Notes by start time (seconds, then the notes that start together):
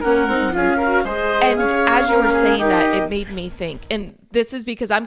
0.00 A#3 C#4 A#4 F#5
0.27 C4 D#4
0.51 C#4 F4 G#4 F5
0.77 F#4 A#4
1.04 G#3 G#4 C5 D#5
1.56 C#4 C#5 F5
2.08 A#3 C#4 A#4
2.32 G#4
2.57 D#3 D#4 G4 D#5